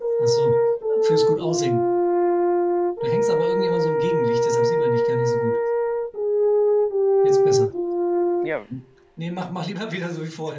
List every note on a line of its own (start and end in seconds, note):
0.00 0.79 A#4
0.81 1.39 A4
1.39 2.97 F4
2.97 6.13 A#4
6.14 6.90 G#4
6.90 7.69 G4
7.73 8.52 F4